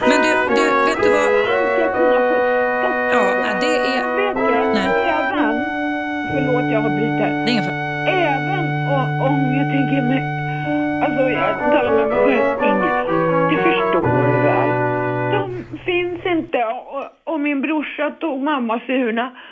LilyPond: <<
  \new Staff \with { instrumentName = "trumpet" } { \time 4/4 \tempo 4 = 124 b'4 cis''4 e''2 | dis''1~ | dis''4 e''8 fis''8 g''4 fis''4~ | fis''1~ |
fis''1~ | fis''1~ | fis''4 e''4 d''4 cis''4~ | cis''4 b'2. | }
  \new Staff \with { instrumentName = "horn" } { \time 4/4 fis'2 b'4 cis''4 | b'1~ | b'4 a'4 ais'8 a'4.~ | a'1~ |
a'1~ | a'1 | d''4. cis''4 b'4. | ais'4 fis'2. | }
  \new Staff \with { instrumentName = "trombone" } { \time 4/4 dis'4 cis'4 gis'4 fis'4~ | fis'1~ | fis'4 e'2 d'4~ | d'1~ |
d'1~ | d'2.~ d'8 e'8 | d'8 cis'8 b8 cis'8 d'8 fis'8 g'8 cis'8 | fis'8 e'8 d'2. | }
  \new Staff \with { instrumentName = "tuba" } { \time 4/4 b4 ais4 gis4 ais4 | b1~ | b4 c'4 cis'4 d'4~ | d'4 d2.~ |
d1~ | d2 d'4. cis'8 | b8 a8 gis8 ais8 b4 e4 | fis4 b,2. | }
>>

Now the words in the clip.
Men du, du, vet du Hur vad? fan ska jag kunna få stopp på Ja, det? det är- Och vet du, Nej. även, förlåt jag avbryter, Det är ingen fara. även o- om jag tänker mig, alltså jag talar med mig själv, Inge, det förstår du väl. De finns inte och, och min brorsa tog mammas urna